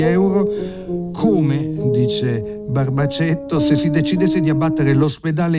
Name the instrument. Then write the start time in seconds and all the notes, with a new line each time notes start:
tuba
0.00 A#3
0.28 G#3
0.58 F#3
0.87 F3
1.17 D#3
1.76 G#3
2.95 C#4
3.55 D4
4.16 D#4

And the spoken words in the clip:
euro come, dice Barbacetto, se si decidesse di abbattere l'ospedale